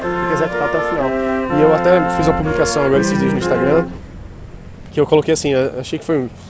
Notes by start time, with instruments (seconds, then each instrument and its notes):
0.00 tuba F3, cello F4, trumpet A4, flute C5
0.47 tuba A#3, trumpet A#4, flute D5
0.76 trumpet A4
0.97 tuba C4, cello C4, trumpet G4, flute E5
1.48 tuba F3, trumpet A4, flute F5
2.43 tuba A#3, cello A#3, trumpet F4, flute C#5
2.91 tuba E3, cello G3, trumpet G4, flute C5
3.17 flute A#4
3.39 tuba F3, cello C4, trumpet F4, flute G#4